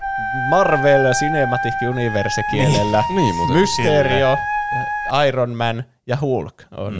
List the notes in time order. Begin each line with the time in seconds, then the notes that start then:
0.00 G5
1.91 G#5
2.56 A#5
3.83 G#5